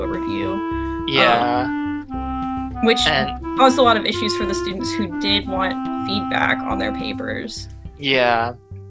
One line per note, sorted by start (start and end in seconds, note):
0.00 1.35 E4
1.36 2.04 D4
2.06 2.71 C4
2.71 3.38 B3
3.40 4.07 E4
4.10 4.75 F4
4.75 5.07 E4
5.07 5.41 D4
5.42 7.44 C4